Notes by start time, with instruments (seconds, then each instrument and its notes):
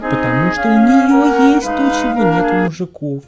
0.00 bassoon C4, clarinet D#4, oboe G#4, flute D#5
0.55 bassoon C#4, clarinet C#4, flute F5
1.07 bassoon A#3, oboe A#4, flute F#5
1.60 bassoon G#3, clarinet D#4, oboe B4, flute F5
2.15 bassoon A#3, clarinet D4, oboe A#4
2.42 oboe G#4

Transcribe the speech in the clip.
Потому что у нее есть то, чего нет у мужиков.